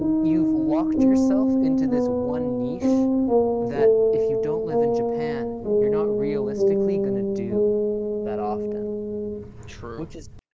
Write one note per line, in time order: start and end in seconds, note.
0.00 0.94 D#4
0.96 1.87 C4
1.87 2.81 B3
2.81 3.28 C4
3.28 3.75 A#3
3.77 4.69 A3
4.69 5.63 A#3
5.64 6.56 G#3
6.56 7.50 G3
7.50 9.37 G#3